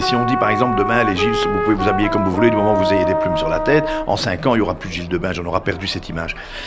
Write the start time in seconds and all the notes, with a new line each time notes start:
0.00 F#4
1.17 G#4
1.78 F#4
2.02 E4
2.35 D#4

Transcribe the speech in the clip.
Si on dit par exemple demain, les Gilles, vous pouvez vous habiller comme vous voulez du moment où vous ayez des plumes sur la tête, en cinq ans, il n'y aura plus de Gilles de Binge, on aura perdu cette image.